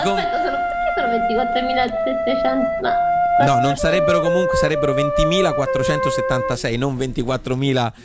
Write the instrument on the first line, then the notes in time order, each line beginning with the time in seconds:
flute
0.00 F5
1.88 E5
2.83 F5
3.78 D5
4.23 C5
4.71 D5
5.65 C5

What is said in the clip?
com- Aspetta, sono, perché sono 24.700? Ma No, non sarebbero comunque sarebbero 20.476, non 24.000,